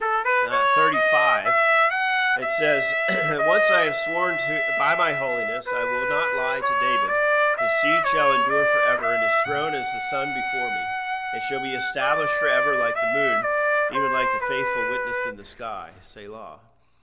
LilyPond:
\new Staff \with { instrumentName = "trumpet" } { \time 4/4 \tempo 4 = 125 a'8 b'8 cis''4 dis''4 e''4 | fis''4 e''2 dis''4 | e''2.~ e''8. b'16~ | b'4.~ b'16 cis''4 d''4 e''16~ |
e''8. cis''4 d''4 e''4 fis''16~ | fis''1~ | fis''4 d''2 e''4 | d''4 c''4 b'2 | }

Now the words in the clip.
uh, 35, it says, Once I have sworn to, by my holiness, I will not lie to David. His seed shall endure forever, and his throne is the sun before me. It shall be established forever like the moon, even like the faithful witness in the sky. Selah.